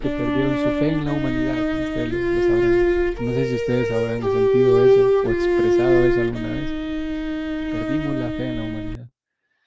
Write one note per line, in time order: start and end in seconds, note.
0.02 1.06 D4
1.06 2.10 D#4
2.10 3.15 F4
3.16 4.21 A#4
4.21 5.26 G4
5.26 6.31 F4
6.33 8.95 D#4